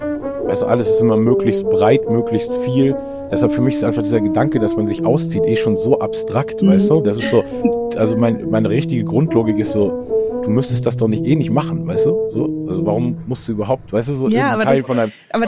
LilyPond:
\new Staff \with { instrumentName = "tuba" } { \time 4/4 \tempo 4 = 146 d'8 cis'8 b4 a4 g4 | a4 ais4 b4 cis'4 | d'2 dis'4 e'4 | e4 a2.~ |
a8 gis4 cis'8. b16 ais4 b8~ | b8 e2 e'8 dis'8 cis'8 | b8 a8 b4 b,4 e4~ | e4 a4 dis4 e4 | }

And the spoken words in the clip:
weißt du, alles ist immer möglichst breit, möglichst viel. deshalb für mich ist einfach dieser Gedanke, dass man sich auszieht, eh schon so abstrakt, Mhm. weißt du? Das ist so, also mein, meine richtige Grundlogik ist so, du müsstest das doch nicht eh nicht machen, weißt du? So, also warum musst du überhaupt, weißt du, so Ja, Teil das- von deinem aber